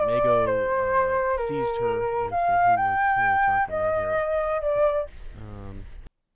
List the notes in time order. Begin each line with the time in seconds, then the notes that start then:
0.00 D5
0.46 C5
1.37 A#4
2.30 F5
2.76 G5
3.69 D#5
4.61 D5